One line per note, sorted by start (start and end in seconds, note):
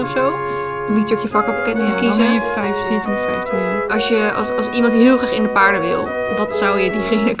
0.00 1.30 C#3
0.00 1.29 F4
0.00 1.31 G#4
0.00 1.30 C#5
1.31 1.53 C#4
1.31 1.74 G#4
1.31 3.04 C#5
1.31 1.74 F5
1.54 1.74 B3
1.74 2.17 A#3
1.74 2.16 C#4
1.74 2.17 F#5
2.16 2.40 B3
2.16 2.59 F4
2.16 2.60 G#5
2.41 2.59 A#3
2.59 2.80 G#3
2.59 3.48 F#4
2.59 3.04 A#5
2.84 3.03 F#3
3.03 3.47 B3
3.03 3.89 B4
3.03 3.45 D#5
3.45 3.71 A#3
3.45 3.87 G#4
3.45 3.88 E5
3.71 3.92 G#3
3.87 4.35 A#3
3.87 6.46 F#4
3.87 4.32 C#5
3.87 4.32 F#5
4.32 5.58 B3
4.32 5.62 B4
4.32 5.61 D#5
5.58 6.01 A#3
5.58 6.05 C#5
6.05 6.27 B3
6.05 6.93 B4
6.05 6.48 D#5
6.28 6.49 A#3
6.48 6.93 G#3
6.48 6.90 G#4
6.48 7.34 E5
6.90 7.35 F#3
6.90 7.33 C#4
6.90 7.35 A#4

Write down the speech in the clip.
of zo? Dan moet je ook je vakkenpakket gaan Ja, dan kiezen. ben je 5, 14 of 15 jaar. Als, je, als, als iemand heel graag in de paarden wil, wat zou je diegene